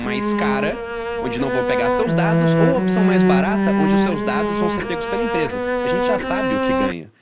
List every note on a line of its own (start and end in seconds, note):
0.03 0.71 G#3
0.71 1.38 A#3
1.38 2.06 B3
2.06 2.75 E3
2.75 3.44 F#3
3.44 4.11 G3
4.11 4.80 G#3
4.82 5.50 A#3
5.50 6.19 B3
6.22 6.91 C4